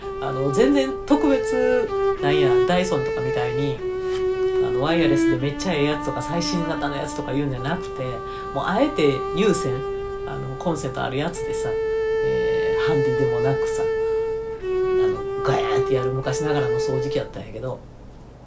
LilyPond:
\new Staff \with { instrumentName = "viola" } { \time 4/4 \tempo 4 = 111 g'2 a'4. g'8 | fis'4 a'2 fis'4~ | fis'4 e'4 d'2~ | d'2 g'2~ |
g'1~ | g'4 a'2.~ | a'2. fis'4 | g'2 a'2 | }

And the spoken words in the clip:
あの全然特別なんや。ダイソンとかみたいにあのワイヤレスでめっちゃええやつとか最新型のやつとか言うんじゃなくてもうあえて有線あのコンセントあるやつでさ、えー、ハンディでもなくさあのガヤーってやる昔ながらの掃除機やったんやけど